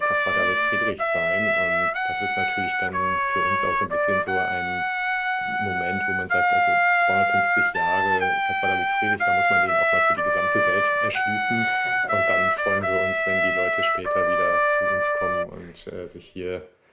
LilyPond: \new Staff \with { instrumentName = "trumpet" } { \time 4/4 \tempo 4 = 124 d''2 e''2 | fis''2 cis''2 | d''8. fis''2.~ fis''16~ | fis''4 f''2. |
a''4 g''2 f''4 | e''4 d''2 fis''4~ | fis''4 e''4 d''8 e''4.~ | e''4 d''2. | }